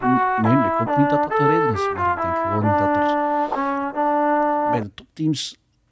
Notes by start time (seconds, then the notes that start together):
0.01 F#4
0.44 E4
0.87 D4
1.30 A4
1.74 G4
1.96 F4
2.17 E4
2.62 D4
3.54 C#4
3.94 D4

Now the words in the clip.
Nee, ik hoop niet dat dat de reden is. Maar ik denk gewoon dat er... Bij de topteams